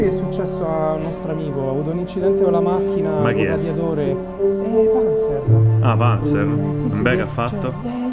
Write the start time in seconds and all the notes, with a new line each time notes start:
0.00 F#3
2.19 G3
4.03 F#3
4.37 G3
4.71 A3
5.46 A2
6.21 D3